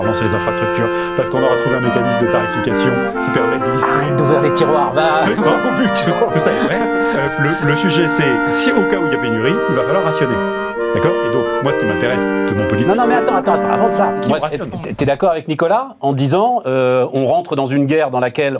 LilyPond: <<
  \new Staff \with { instrumentName = "clarinet" } { \time 4/4 \tempo 4 = 134 c''2. d''4 | dis''8 d''8 c''4 ais'4 a'4 | g'4 f'2 c''4 | d''2 dis''4 f''4 |
g''4 f''2.~ | f''4 dis''2. | d''2 c''4 ais'4 | c''4 a'4 g'2 | }
  \new Staff \with { instrumentName = "trumpet" } { \time 4/4 a'2. ais'4~ | ais'4 a'4 g'4 f'4 | e'4 c'2 gis'8 g'8 | f'4 ais'8 gis'8 g'4 ais'4~ |
ais'1~ | ais'1~ | ais'4. a'8 g'2~ | g'4 fis'4 d'2 | }
  \new Staff \with { instrumentName = "clarinet" } { \time 4/4 f'1 | ais4 f'8 dis'8 d'8 c'16 ais16 c'4~ | c'8 ais8 a4 gis4 f'8 dis'8 | d'8 c'8 ais2 d'4 |
dis'4 d'2.~ | d'4 g'2. | f'2 dis'4 d'4 | dis'4 d'8 c'8 ais2 | }
  \new Staff \with { instrumentName = "bassoon" } { \time 4/4 f2. ais4 | g4 f4 g4 a8 ais8 | c'8 c8 f2. | ais8 gis8 g8 f8 dis4 ais4 |
dis'4 ais2.~ | ais4 dis2 g8 gis8 | ais2 dis8 f8 g4 | c4 d4 g2 | }
>>